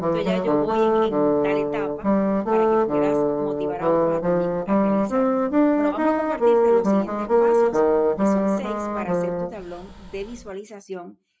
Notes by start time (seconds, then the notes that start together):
0.00 E3
0.24 F#3
0.45 D3
0.66 A3
1.09 D3
2.03 G3
2.44 A3
2.87 D3
3.79 E3
4.21 F3
4.66 G3
5.09 C4
5.50 D4
5.97 D#4
6.39 A#3
6.83 G3
7.05 G#3
7.27 A#3
7.72 D#3
8.17 G3
8.62 G#3
9.06 F3